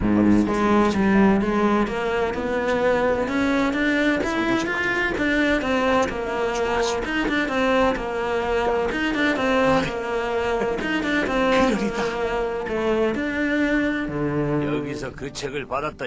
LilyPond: \new Staff \with { instrumentName = "cello" } { \time 4/4 \tempo 4 = 128 gis,4 gis4 g4 gis4 | ais4 b2 cis'4 | d'4 e'4 f'4 d'4 | c'4 ais2 dis'8 d'8 |
c'4 ais2 dis'8 d'8 | c'4 ais2 dis'8 d'8 | c'4 ais2 a4 | d'2 d2 | }